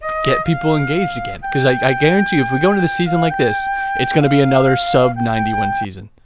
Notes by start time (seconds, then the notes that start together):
0.01 D#5
0.44 F5
1.41 G5
3.05 F5
3.29 G5
4.20 F5
5.15 G5